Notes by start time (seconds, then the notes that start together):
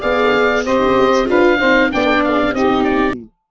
0.00 B3 G#4 D5 F5
0.64 C4 G4 C5 D#5
1.25 D4 F4 B4 F5
1.58 C4 D#4 C5
1.91 B3 D4 D5 G5
2.23 F5
2.52 C4 D#4 G4 D#5
2.83 D5